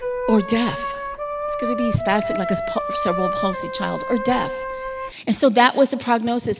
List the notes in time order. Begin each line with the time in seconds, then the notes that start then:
0.00 B4
0.37 C#5
1.17 D5
1.97 E5
2.75 D5
3.52 C5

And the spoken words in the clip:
or deaf. It's going to be spastic like a cerebral palsy child or deaf. And so that was the prognosis.